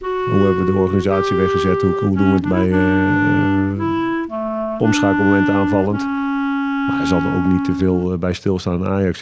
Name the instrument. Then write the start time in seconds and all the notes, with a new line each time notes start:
clarinet
0.01 F#4
1.07 G4
2.13 C#4
2.41 D4
2.52 E4
2.69 D4
3.76 E4
4.28 A3
4.80 D4
5.90 C#4